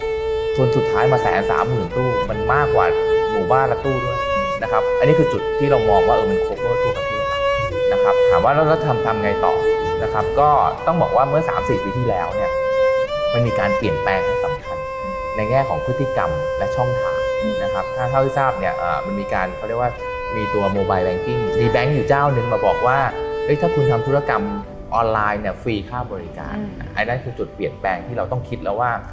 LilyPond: \new Staff \with { instrumentName = "violin" } { \time 4/4 \tempo 4 = 78 a'2~ a'8 b'8 a'4~ | a'4 cis''4 b'4 a'4~ | a'8 b'8 cis''4 b'4 a'4~ | a'2 b'2 |
c''4 d''8 c''8 b'4 c''4~ | c''1~ | c''2 b'4 a'4~ | a'4 b'4 a'2 | }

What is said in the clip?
ส่วนสุดท้ายมาแสนสามหมื่นตู้มันมากกว่าหมู่บ้านละตู้ด้วยนะครับ อันนี้คือจุดที่เรามองว่าเออมันครบทั่วประเทศละนะครับ ถามว่าแล้วเราทำทำไงต่อนะครับ ก็ ต้องบอกว่าเมื่อ 3-4 ปีที่แล้วเนี่ย มันมีการเปลี่ยนแปลงที่สำคัญในแง่ของพฤติกรรมและช่องทางอืมนะครับถ้าเท่าที่ทราบเนี่ยเอ่อมันมีการเขาเรียกว่า มีตัว mobile banking มีแบงก์อยู่เจ้าหนึ่งมาบอกว่า เอ้ยถ้าคุณทำธุรกรรมออนไลน์เนี่ยฟรีค่าบริการอืมไอ้นั่นคือจุดเปลี่ยนแปลงที่เราต้องคิดแล้วว่า